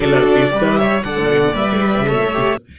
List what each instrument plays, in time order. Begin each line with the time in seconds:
0.00 cello D4, viola F#4, violin A4 D5
0.50 cello G3, viola G4, violin B4
0.76 violin C#5 E5
1.02 cello D3, viola A4, violin D5 F#5
1.53 cello G3, viola B4, violin E5
2.07 cello A3, viola A4, violin C#5
2.32 viola G4